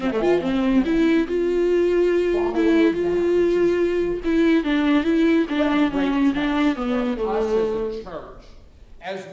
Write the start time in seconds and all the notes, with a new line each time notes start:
0.00 C4
0.11 A3
0.21 F4
0.41 C4
0.85 E4
1.27 F4
2.54 E4
2.93 F4
4.24 E4
4.63 D4
5.04 E4
5.49 D4
5.91 C#4
6.34 D4
6.75 B3
7.17 A3